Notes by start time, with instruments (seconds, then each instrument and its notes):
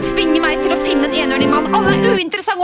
0.00 cello C4, viola E4, violin G4 C5
0.56 viola D4
0.81 cello A#3
1.08 cello A3, viola C4, violin F4
1.64 cello G3, violin G4